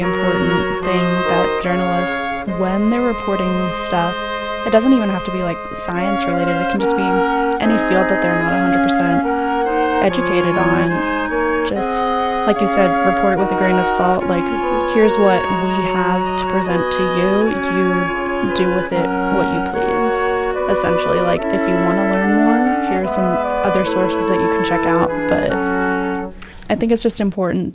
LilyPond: <<
  \new Staff \with { instrumentName = "flute" } { \time 4/4 \tempo 4 = 73 cis''4 dis''4 f''4 dis''4~ | dis''2.~ dis''16 f''8.~ | f''16 fis''4 dis''4 f''4 fis''8.~ | fis''16 gis''2 fis''4 f''8.~ |
f''16 fis''4 gis''4 ais''4.~ ais''16~ | ais''16 gis''2~ gis''8. fis''4~ | fis''4 d''4 e''4 fis''4 | e''8 d''8 cis''4 b'4 a'4 | }
  \new Staff \with { instrumentName = "oboe" } { \time 4/4 ais'4 c''4 cis''4 c''4~ | c''2.~ c''16 cis''8 c''16~ | c''16 ais'4 gis'2 ais'8 c''16~ | c''16 cis''4 c''8 cis''8 dis''4 cis''8.~ |
cis''16 ais'4 cis''2~ cis''8 dis''16 | cis''16 dis''4 cis''4~ cis''16 b'8 ais'4 | cis''4 b'4 a'2 | b'4. a'4 gis'8 fis'4 | }
  \new Staff \with { instrumentName = "clarinet" } { \time 4/4 fis'2 gis'2~ | gis'1~ | gis'16 cis'4 dis'4 cis'4. dis'16~ | dis'16 f'4 dis'4 gis'4.~ gis'16~ |
gis'16 fis'4 f'4 fis'4.~ fis'16~ | fis'2 f'4 cis'4 | fis'2 e'4 d'8 cis'8 | b4 e'4. d'8 cis'4 | }
  \new Staff \with { instrumentName = "bassoon" } { \time 4/4 fis4 f8 dis8 cis4 gis4~ | gis2.~ gis16 cis'8.~ | cis'16 ais4 c'4 cis'4 ais8.~ | ais16 f8 fis8 gis8 ais8 c'4 cis'8.~ |
cis'16 dis'4 cis'8 b8 ais8 gis8 fis8.~ | fis16 b4 cis'8. cis4 fis4 | ais4 b4 cis'4 d'4 | gis4 a4 e4 fis4 | }
>>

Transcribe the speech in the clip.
important thing that journalists, when they're reporting stuff, it doesn't even have to be like science related, it can just be any field that they're not 100% educated on. Just like you said, report it with a grain of salt. Like, mm-hmm. here's what we have to present to you. You do with it what you please. Essentially, like if you want to learn more, here are some other sources that you can check out. But I think it's just important